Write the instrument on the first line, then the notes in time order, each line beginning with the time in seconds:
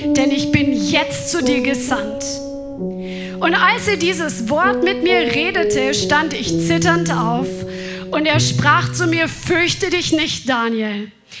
tuba
0.00 D4
0.91 C#4
1.41 B3
1.87 C#4
2.77 F#3
4.62 B3
5.06 A#3
5.53 G#3
5.98 F#3
6.45 E3
7.35 F#3
8.33 B2